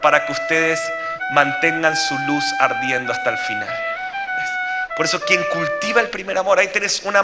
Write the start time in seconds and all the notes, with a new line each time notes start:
0.00 E5
1.19 F#5
1.83 G5
3.04 F#5
3.66 E5
3.95 F#5
4.12 G5
4.27 F#5
4.89 E5
5.20 D5